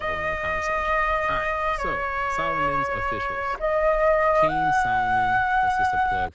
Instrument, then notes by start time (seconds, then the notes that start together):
flute
0.00 D#5
1.77 C#5
3.59 D#5
4.48 F#5